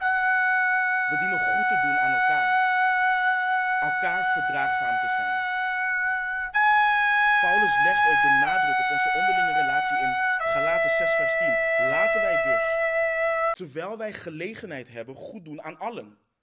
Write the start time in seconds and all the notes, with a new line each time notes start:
0.00 F#5
6.53 G#5
8.46 F#5
10.39 E5